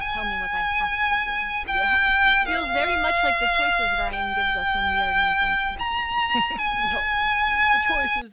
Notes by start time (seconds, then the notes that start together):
0.00 G#5
1.67 G5
2.45 F5
4.12 G5
5.78 A#5
6.58 G#5